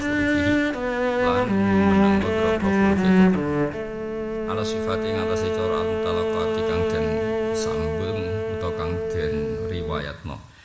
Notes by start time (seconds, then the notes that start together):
0.00 D4
0.73 B3
1.47 G3
2.23 A3
2.61 G3
2.97 F#3
3.34 D3
3.72 A3